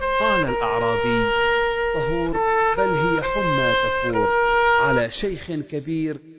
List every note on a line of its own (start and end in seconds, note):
0.00 0.45 C5
0.47 2.29 A#4
2.33 2.76 A4
2.76 3.21 A#4
3.21 4.12 C5
4.13 5.02 A#4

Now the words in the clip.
قال الأعرابي طهور بل هي حمى تفور على شيخ كبير